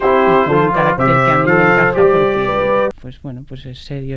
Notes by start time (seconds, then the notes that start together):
0.00 C4 E4 G4 C5
0.47 F3 F4 A4
0.73 B4 D5
0.96 C3 G4 C5 E5
1.45 F3 A4 F5
1.93 G3 G4 D5
2.44 B4